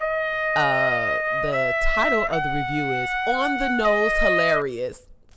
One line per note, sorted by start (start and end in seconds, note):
0.00 1.52 D#5
1.52 2.29 E5
2.32 3.84 F#5
3.84 4.60 D#5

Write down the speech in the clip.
Uh, the title of the review is "On the Nose Hilarious."